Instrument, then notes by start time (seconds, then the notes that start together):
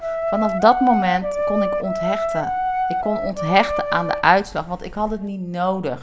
flute
0.00 E5
0.59 F#5
1.21 D5
1.82 E5
2.41 F#5
3.02 E5
3.35 D5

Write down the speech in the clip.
Vanaf dat moment kon ik onthechten. Ik kon onthechten aan de uitslag, want ik had het niet nodig.